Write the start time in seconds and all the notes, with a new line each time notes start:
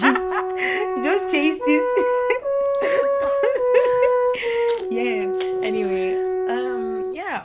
0.00 F#4
1.59 B4
2.42 C#5
3.56 B4
4.42 A#4
4.78 F#4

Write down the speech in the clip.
you just chased it. yeah. Anyway, um, yeah.